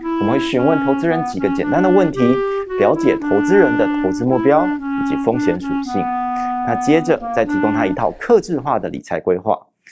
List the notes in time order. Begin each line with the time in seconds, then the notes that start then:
0.00 E4
0.53 C#4
1.06 B3
1.36 C#4
1.60 D4
2.13 G4
2.66 F#4
2.92 E4
3.19 D4
4.26 E4
4.52 D4
4.78 C#4
5.30 D4
5.59 C#4
5.84 B3
7.17 A#3
7.44 D4